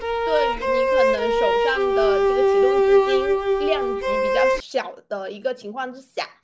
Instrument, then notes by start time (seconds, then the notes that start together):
violin
0.00 A#4
0.60 C5
1.17 A#4
1.74 G4
4.01 C5